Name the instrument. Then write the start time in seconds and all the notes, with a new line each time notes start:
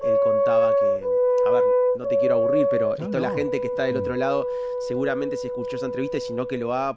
horn
0.00 C#5
1.01 B4
2.01 C#5
2.99 B4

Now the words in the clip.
él contaba que, a ver, no te quiero aburrir, pero No, esto la gente que está del otro lado seguramente se escuchó esa entrevista y si no que lo haga